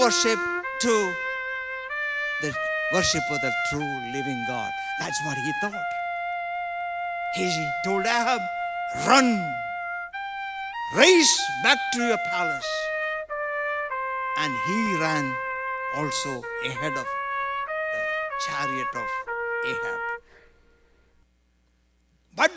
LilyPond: \new Staff \with { instrumentName = "trumpet" } { \time 4/4 \tempo 4 = 95 f'4 c''2 d''4 | dis''4 f''4 g''2 | gis''4 f''2.~ | f''1 |
g''4 ais''4 g''4 f''4 | dis''4 d''4 c''2~ | c''2 ais'8 c''8 cis''4 | dis''4 cis''4 c''8 ais'4. | }